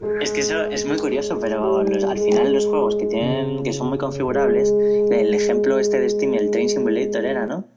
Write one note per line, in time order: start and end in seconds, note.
0.01 1.61 G#3
1.61 2.14 G3
2.14 3.21 G#3
3.21 4.28 C#3
4.29 7.48 G#3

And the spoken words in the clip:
Es que eso es muy curioso, pero los- al final los juegos que tienen que son muy configurables, el ejemplo este de Steam, el Train Simulator era, ¿no?